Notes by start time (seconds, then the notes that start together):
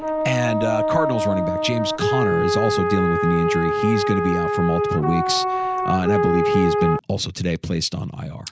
0.00 D#4
1.99 G#4
5.01 F#4
6.02 G#4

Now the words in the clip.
And uh, Cardinals running back James Conner is also dealing with a knee injury. He's going to be out for multiple weeks, uh, and I believe he has been also today placed on IR.